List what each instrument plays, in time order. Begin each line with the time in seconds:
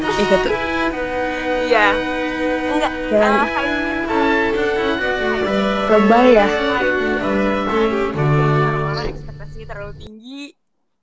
0.00 double bass D#4, cello F#4, violin D#5, oboe A#5
0.46 double bass E4, cello E4, violin B4, oboe G#5
0.91 double bass B3, cello D#4, oboe F#5
3.18 double bass E4, cello E4, oboe G#5
3.61 double bass D4
4.07 double bass C#4, violin A4, oboe A5
4.55 double bass D4, cello D4, oboe F#5
4.76 double bass C#4, cello E4
4.98 double bass B3, cello F#4, violin D5
5.19 double bass A3
5.44 double bass G3, cello B4, oboe E5
5.88 double bass A3, cello A4, violin C#5
6.34 double bass D4, violin D5, oboe F#5
6.55 double bass C#4
6.78 double bass B3, cello D4, violin F#4
6.99 double bass A3
7.21 double bass G3, violin B4, oboe E5
7.69 double bass A3, cello C#4, violin A4
7.90 violin G4
8.14 double bass D3, cello A3, violin F#4, oboe D5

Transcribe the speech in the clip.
Ya gitu. Iya. Enggak, Ya eh, hype-nya terlalu ini sih, hype-nya tuh Lebay ya. hype, iya overhype. Jadi kayaknya orang-orang ekspektasinya terlalu tinggi.